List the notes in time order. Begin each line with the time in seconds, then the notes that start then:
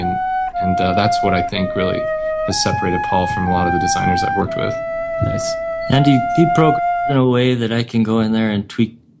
0.00 F#5
0.52 F5
1.52 D#5
2.49 G#5
3.46 G5
4.45 E5
5.91 F5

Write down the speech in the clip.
And and uh, that's what i think really has separated paul from a lot of the designers i've worked with Nice. And he, he programs in a way that I can go in there and tweak